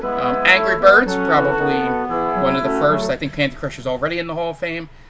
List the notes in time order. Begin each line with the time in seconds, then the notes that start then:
0.00 G#3 B3 E4 B4
0.53 A3 C#5
0.80 G#3 B3 B4
1.04 F#3 C#4 F#4 A4
1.32 E3
1.57 D#3 B3
1.81 B2
2.07 E3 E4 G#4
2.34 F#3
2.60 A3 C#4 F#4
2.88 F#3 A3 G#4
2.99 A4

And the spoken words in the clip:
Um, Angry Birds, probably one of the first. I think Candy Crush is already in the Hall of Fame